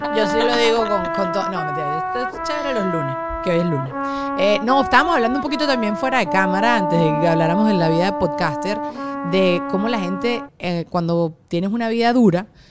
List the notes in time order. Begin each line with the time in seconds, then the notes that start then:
0.00 D4
0.80 E4
1.55 F#4
2.33 E4
3.89 C#4
4.68 F#4
5.46 E4
6.23 D4
8.94 C#4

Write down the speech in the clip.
Yo sí lo digo con, con todo. No, mentira, yo estoy chévere los lunes, que hoy es lunes. Eh, no, estábamos hablando un poquito también fuera de cámara, antes de que habláramos de la vida de podcaster, de cómo la gente, eh, cuando tienes una vida dura,